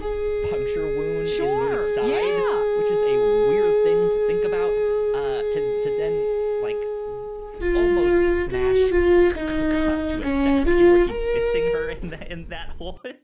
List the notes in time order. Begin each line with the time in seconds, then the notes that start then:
0.00 G#4
7.60 F4
8.51 F#4
8.91 F4
9.35 D#4
10.23 C#4
10.65 F4
11.09 A#4